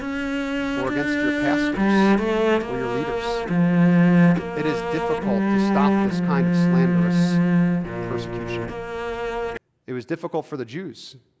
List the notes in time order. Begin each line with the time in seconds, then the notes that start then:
0.00 C#4
0.87 D4
1.76 G3
2.18 A3
2.60 A#3
3.49 F3
4.38 A#3
5.22 G3
6.10 F3
7.84 A#2
8.68 A#3